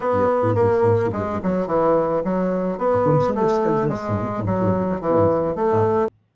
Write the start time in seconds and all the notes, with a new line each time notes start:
0.00 B3
0.55 A#3
1.12 G#3
1.43 F#3
1.66 E3
2.24 F#3
2.78 B3
3.34 A3
3.88 G#3
4.45 F#3
5.00 E3
5.55 A3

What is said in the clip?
e a posição sobre as eleições. A Comissão de Fiscalização e Controle da Câmara dos Deputados